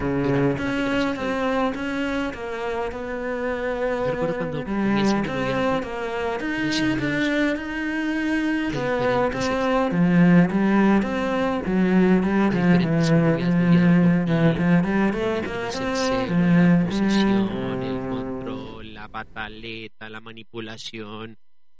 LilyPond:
\new Staff \with { instrumentName = "cello" } { \time 4/4 \tempo 4 = 103 cis4 cis'4 c'4 cis'4 | ais4 b2. | g4 c'4 ais4 dis'4 | d'4 dis'2 b4 |
c'4 f4 g4 c'4 | fis4 g8 f8 e4 f4~ | f8 e8 f8 g8 a8 ais8 c'4 | f4 g4 c2 | }